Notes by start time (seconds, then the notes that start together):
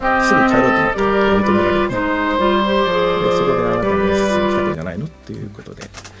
0.00 C4 G4 D#5
0.49 A4
0.93 G3 G4 A#4 D5
1.42 F4 B4
1.88 G#3 D#4 C5
2.38 G3 F4
2.65 G4
2.84 F3 D5
2.90 G#4
3.81 G3 G4 B4
4.29 F4